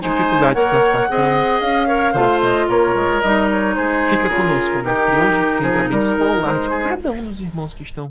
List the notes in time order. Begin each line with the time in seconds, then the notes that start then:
0.00 G#3 D#4 C5 G#5
0.53 A#3 A#4 C#5 F#5
1.08 C4 G#4 D#5
1.60 C#4 F5
1.87 A#4 C#5
2.12 A3 F4 C5
2.42 D#5
2.68 A#3 A#4 C#5
2.94 G#3
3.21 G3 D#4 D#5
3.51 C#5
3.75 G#3 G#4 C5
4.28 C#3 F4 A#4
4.84 D#3 D#4 G4
5.61 F3 G#4
5.90 G3 A#4
6.17 D#3
6.44 G#3 C5
6.70 G#4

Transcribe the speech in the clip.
dificuldades que nós passamos são as que nos fortalecem. Fica conosco, mestre, hoje sempre. Abençoa o lar de cada um dos irmãos que estão